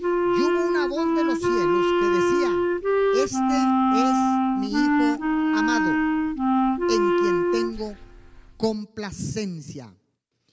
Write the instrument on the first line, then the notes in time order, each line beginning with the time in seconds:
clarinet
0.00 F4
0.92 E4
1.40 F4
2.81 G4
3.30 C4
4.69 D4
5.17 D#4
6.35 C4
6.77 F4